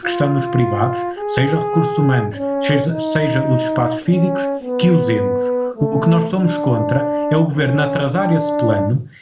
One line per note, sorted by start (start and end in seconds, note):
0.02 1.16 F4
1.16 2.31 G#4
2.32 2.87 C#4
2.87 4.03 D#4
4.05 4.60 C#4
4.60 5.75 B3
5.75 6.33 A3
6.36 7.51 D4
7.53 8.08 C#4
8.08 8.94 D4